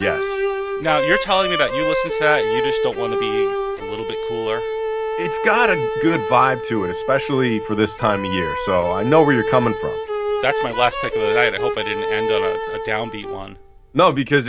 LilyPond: \new Staff \with { instrumentName = "violin" } { \time 4/4 \tempo 4 = 143 g'2 c''4 d''4 | c''4 a'2 g'4~ | g'4 a'2.~ | a'1~ |
a'2. b'4~ | b'4 a'2. | gis'4 a'8 b'8 cis''8 a'4 gis'8 | a'2.~ a'8 g'8 | }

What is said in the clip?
yes. Now you're telling me that you listen to that and you just don't want to be a little bit cooler. It's got a good vibe to it, especially for this time of year. So I know where you're coming from. That's my last pick of the night. I hope I didn't end on a, a downbeat one. No, because